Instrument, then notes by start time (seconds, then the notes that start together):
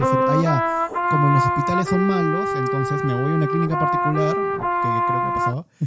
trombone
0.00 C4
0.44 E4
0.94 F4
1.85 G4
3.70 F4
4.13 G4
4.62 F4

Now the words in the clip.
decir, ah, ya, como en los hospitales son malos, entonces me voy a una clínica particular, que creo que ha pasado,